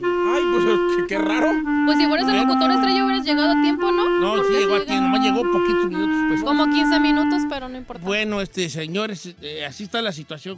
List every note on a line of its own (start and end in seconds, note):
0.00 1.07 F4
1.12 1.63 D#4
1.63 2.16 D4
2.17 3.24 C4
3.25 3.76 D4
3.76 4.30 F4
4.30 4.83 G4
4.86 5.40 C4
5.40 5.90 F4
5.90 6.43 D#4
6.45 7.52 D4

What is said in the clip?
Ay, pues qué, qué raro. Pues si fueras el locutor bueno. estrella hubieras llegado a tiempo, ¿no? No, sí llegó a llegan ti, nomás llegó poquitos minutos, pues. Como 15 minutos, pero no importa. Bueno, este, señores, eh, así está la situación.